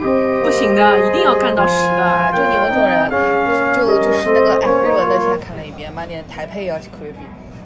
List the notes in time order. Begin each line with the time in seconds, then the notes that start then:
0.00 C4 G4 C5 D#5
0.41 A#3
0.76 G#3 G#4
1.14 G3
1.56 F3 F4 G#5
2.32 A#3 C#5 G5
2.69 C4 D#4 D#5
3.09 C#4 G#4 F5
3.45 A#3 C#5
3.85 G3 A#4 D#5
4.23 A3 C4 C5
4.63 A#3 C#4 C#5
4.83 D#4
4.99 F4 A#4